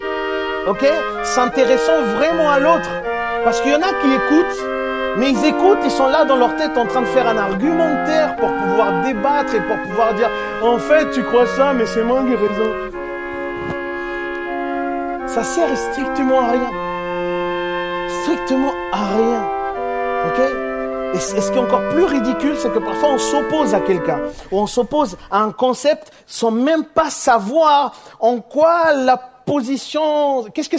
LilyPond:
<<
  \new Staff \with { instrumentName = "flute" } { \time 4/4 \tempo 4 = 79 dis''4. f''8 g''4 gis''4 | f''4 g''4 dis''4 f''4 | g''2 f''4 g''4 | gis''2 e''8 dis''4.~ |
dis''4 cis''2 f''4 | g''2 a''2~ | a''4 g''4 f''4 e''4 | d''4 e''8 d''8 cis''4 b'8 cis''16 d''16 | }
  \new Staff \with { instrumentName = "oboe" } { \time 4/4 ais'4 c''8 d''8 dis''2 | d''8 c''8 d''4 c''4 ais'4~ | ais'4 c''4 gis'4 ais'4 | gis'4 c''4 cis''2 |
c''4 gis'2. | cis''4 c''2.~ | c''2 d''4. c''8 | b'2 a'2 | }
  \new Staff \with { instrumentName = "clarinet" } { \time 4/4 g'4 gis'4 ais'4 c''4 | ais'4 g'2 f'4 | dis'4 g'4 c'4 cis'4 | dis'4 gis'2 ais'4 |
gis'8 fis'8 f'2.~ | f'4 e'4 f'2~ | f'4 g'2.~ | g'4 e'2 fis'8 d'8 | }
  \new Staff \with { instrumentName = "bassoon" } { \time 4/4 dis'4 gis4 dis4 f4 | ais4 b4 c'4 d'4 | dis'4 e4 f4 ais4 | c'4 gis4 cis'4 fis4 |
gis4 cis2 cis'4 | c'8 ais8 c'4 f2 | f'4 e'4 b4 c'4 | g4 gis4 a4 d'8 b8 | }
>>